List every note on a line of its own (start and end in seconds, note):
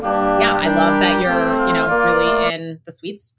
0.00 0.61 G2
0.00 0.60 A#3
0.00 0.64 D4
0.00 0.62 G4
0.60 1.23 G3
0.60 1.23 D4
0.60 1.57 G4
0.60 1.25 A#4
1.25 1.89 A3
1.25 1.86 C4
1.25 1.88 C5
1.57 2.50 F4
1.86 2.18 A#3
1.86 2.50 A#3
1.86 2.50 D5
2.22 2.50 A3